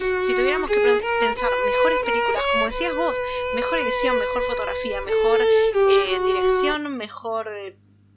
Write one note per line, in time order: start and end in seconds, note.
0.00 0.66 F#4
0.68 1.01 G#4
1.01 1.35 A#4
1.35 2.03 B4
2.03 2.35 A#4
2.35 2.69 C#5
2.70 5.06 B4
5.08 5.73 A4
5.73 6.07 G4
6.07 6.75 F#4